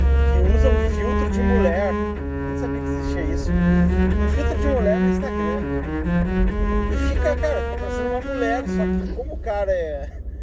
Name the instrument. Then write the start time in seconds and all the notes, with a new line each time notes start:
cello
0.00 A#3
0.47 A3
0.90 G#3
1.29 G3
1.73 G#3
2.18 C#3
3.46 F3
3.89 F#3
4.12 G#3
4.33 A#3
4.55 G#3
4.78 F#3
5.21 G#3
5.62 C#3
5.85 D#3
6.05 F3
6.25 F#3
6.50 G#3
6.93 C#4
7.18 B3
7.38 A#3
7.78 B3
8.22 C#4
8.64 F#3